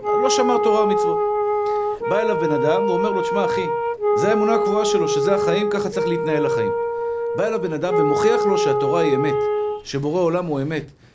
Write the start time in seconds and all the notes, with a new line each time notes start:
0.00 G#4
2.00 A#4
3.97 G#4
5.91 A#4
7.85 G#4